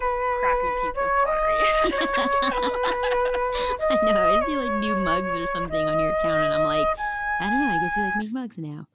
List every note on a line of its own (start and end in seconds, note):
0.00 0.94 B4
0.94 1.25 C#5
1.25 1.88 D#5
1.90 2.52 C#5
2.52 3.78 B4
3.78 4.40 D#5
4.40 5.67 C#5
5.69 6.96 D#5
6.97 8.22 G#5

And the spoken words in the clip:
crappy piece of pottery. I know. I see like new mugs or something on your account, and I'm like, I don't know. I guess you like make mugs now.